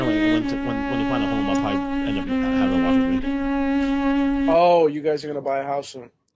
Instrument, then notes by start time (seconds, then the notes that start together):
viola
0.00 D#4
0.41 C#4
2.27 C4
3.23 C#4